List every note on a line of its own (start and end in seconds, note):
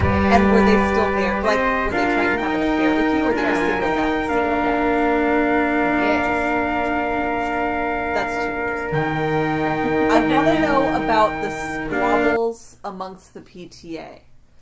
0.00 1.42 G3
0.00 1.90 G4
0.00 1.42 B4
0.00 1.43 D5
1.42 1.89 C4
1.42 1.90 C5
1.42 1.91 D#5
1.90 2.37 D4
1.90 2.38 F4
1.90 12.36 A#4
1.90 2.37 F5
2.37 3.32 D#4
2.37 3.31 D#4
2.37 3.32 G5
3.31 3.80 D4
3.31 3.78 F4
3.31 3.81 G#5
3.81 4.29 D#4
3.81 4.28 G5
4.28 8.91 A#3
4.28 8.93 D4
4.28 8.92 F5
8.91 11.89 D#3
8.91 11.90 D#4
8.91 11.90 G5
11.90 12.36 A#3
11.90 12.36 D4
11.90 12.36 F5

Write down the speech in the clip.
Yeah. And were they still married? Like, were they trying to have an affair with you, or they No, were no, no, single no. dads? Single dads. and Yeah. I just refused because That's that too would have just weird. been way too. weird. I want to know about the squabbles amongst the PTA.